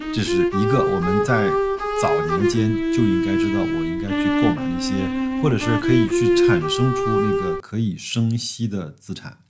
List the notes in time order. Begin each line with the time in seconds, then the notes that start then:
0.00 D#4
0.26 F4
0.51 G4
1.02 G#4
1.27 G4
1.79 G#4
2.28 G4
2.40 F4
2.54 E4
4.08 D4
4.55 C4
5.59 D4
5.82 E4
6.09 F4
6.60 G4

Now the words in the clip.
这是一个我们在。早年间就应该知道，我应该去购买那些，或者是可以去产生出那个可以生息的资产。